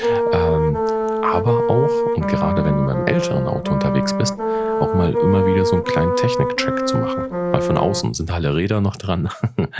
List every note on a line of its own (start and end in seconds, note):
0.00 0.72 A#3
0.72 1.44 A3
1.44 2.17 A#3
2.19 2.90 G3
2.90 3.63 F3
3.63 4.36 G3
4.37 5.10 A3
5.13 5.82 A#3
5.82 6.55 B3
6.55 7.28 C4
7.30 8.03 F3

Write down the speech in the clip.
Ähm, aber auch, und gerade wenn du mit einem älteren Auto unterwegs bist, auch mal immer wieder so einen kleinen Technik-Check zu machen. Mal von außen, sind alle Räder noch dran?